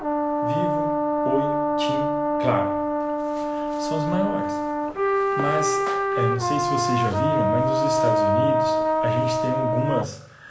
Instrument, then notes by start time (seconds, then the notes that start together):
trombone
0.00 D4
4.94 G4
6.40 F4
7.11 D#4